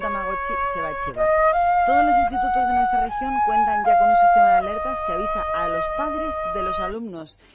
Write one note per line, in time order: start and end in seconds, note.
0.00 1.13 C#5
1.16 1.52 D#5
1.52 2.29 F5
2.30 3.07 F#5
3.08 3.85 G#5
3.85 4.60 F5
4.60 6.91 D#5